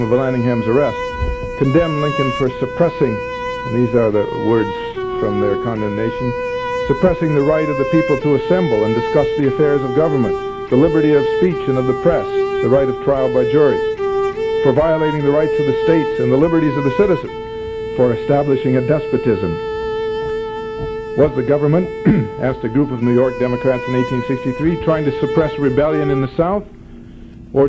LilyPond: \new Staff \with { instrumentName = "violin" } { \time 4/4 \tempo 4 = 73 b'2 cis''4 b'4~ | b'4 ais'4 fis'4 b'4~ | b'4 c''4 a'4. g'8~ | g'4 a'4 g'2 |
a'4 g'8 a'8 ais'8 a'4. | b'4 a'2.~ | a'1 | b'2 a'4. g'8 | }